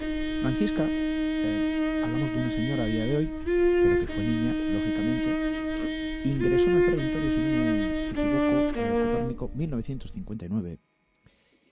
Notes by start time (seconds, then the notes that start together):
0.00 D#4
3.46 F4
4.08 D#4
6.39 F4
6.97 D#4
8.15 D4
8.74 A#3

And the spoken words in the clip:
Francisca, eh, hablamos de una señora a día de hoy, pero que fue niña, lógicamente, ingresó en el preventorio, si no me equivoco, eh, Copérnico 1959,